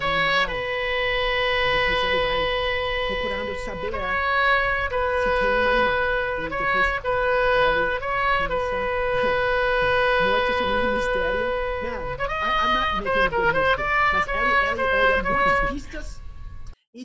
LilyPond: \new Staff \with { instrumentName = "oboe" } { \time 4/4 \tempo 4 = 122 cis''4 b'2.~ | b'1 | cis''2 b'2~ | b'4~ b'16 cis''4 b'4.~ b'16~ |
b'16 cis''4 b'2~ b'8.~ | b'1~ | b'8. cis''16 dis''4. c''8 ais'8 c''8 | d''4 cis''4 c''4 cis''4 | }